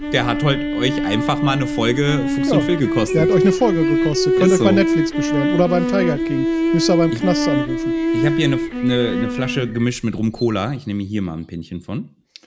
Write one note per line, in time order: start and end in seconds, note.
0.00 2.04 D4
2.04 2.54 C#4
2.54 2.79 D4
2.83 3.07 E4
3.07 3.58 F#4
3.60 4.11 E4
4.11 4.60 F#4
4.60 5.11 E4
5.12 5.64 D4
5.64 6.16 B3
6.16 7.18 E4
7.20 7.67 D4
7.67 8.69 E4
8.71 9.74 B3